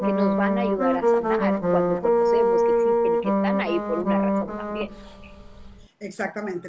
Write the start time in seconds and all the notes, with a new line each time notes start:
0.00 G3
0.77 C4
1.01 A#3
1.22 A3
1.39 G3
1.61 F3
2.01 A#3
3.23 G3
3.63 G#3
4.03 G3
4.46 G#3